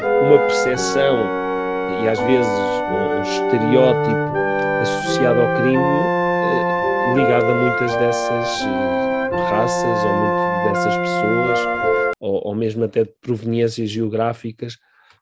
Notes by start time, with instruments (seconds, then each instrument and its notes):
0.00 tuba G#3, trombone B3, horn G#4, trumpet F5
0.72 tuba F#3, trombone C#4, horn A#4, trumpet F#5
2.13 tuba B3, trombone D4, horn B4
2.87 tuba F#3, horn A4
3.24 horn G4
3.58 tuba D3, horn A4
4.31 tuba G3, horn B4, trumpet G5
5.03 tuba E3, trombone G4, horn C5
5.73 tuba F3, trombone F4, trumpet A5
6.81 tuba G3
7.15 tuba A3, trumpet F5
7.86 tuba A#3, horn D5, trumpet G5
8.58 tuba C4, trombone E4, horn C5
9.29 tuba F3, trombone F4, trumpet A5
10.74 trumpet F5
11.43 tuba A#3, horn D5
11.80 tuba A3, horn C5